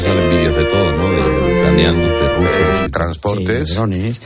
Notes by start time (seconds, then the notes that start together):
0.00 A3 F4 C5 D#5
0.50 A#3 A#4 D5
0.95 D#3 G4 C5
1.43 F3 F4 A4
1.93 A#3 A#4 D5
2.40 A3 G4 E5
2.66 G3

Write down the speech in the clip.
salen vídeos de todo, ¿no? De ucranianos, de rusos. En y- transportes, Sí, drones.